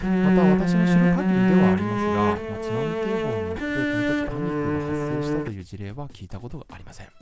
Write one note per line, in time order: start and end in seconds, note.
0.01 0.60 F#3
0.60 1.18 F3
1.18 1.77 F#3
1.78 2.36 G#3
2.36 3.55 A3
3.59 4.27 D4
4.27 5.45 D3